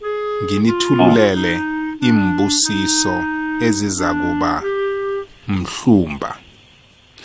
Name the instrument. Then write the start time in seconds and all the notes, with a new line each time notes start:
clarinet
0.00 G#4
0.65 F4
1.32 D#4
1.98 D4
2.61 D#4
3.96 D4
4.60 G4